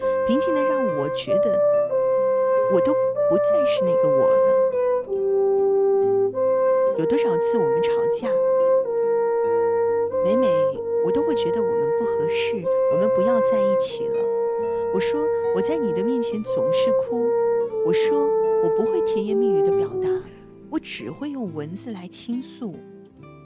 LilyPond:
\new Staff \with { instrumentName = "horn" } { \time 4/4 \tempo 4 = 95 c''2 d''4 c''4~ | c''4 d''4 c''4. b'8 | g'2 c''4 ais'4~ | ais'4 c''4 ais'2 |
c''4 ais'2. | c''2 ais'2~ | ais'2 c''4 ais'4 | a'2~ a'8 g'4 fis'8 | }